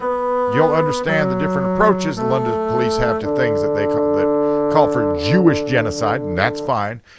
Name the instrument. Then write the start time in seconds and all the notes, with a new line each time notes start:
bassoon
0.00 B3
1.07 F#3
2.16 A3
3.21 D3